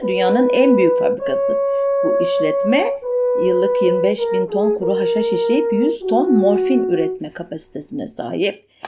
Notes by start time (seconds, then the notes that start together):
0.00 B4
1.18 C#5
3.02 B4
4.18 A#4
4.48 G#4
4.81 A#4
6.00 F#4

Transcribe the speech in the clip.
Dünyanın en büyük fabrikası bu işletme yıllık 25 bin ton kuru haşhaş işleyip 100 ton morfin üretme kapasitesine sahip.